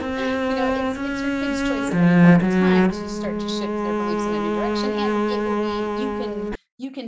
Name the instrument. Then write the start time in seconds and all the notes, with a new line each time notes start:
cello
0.00 C4
0.95 C#4
1.91 F3
2.41 F#3
2.89 G#3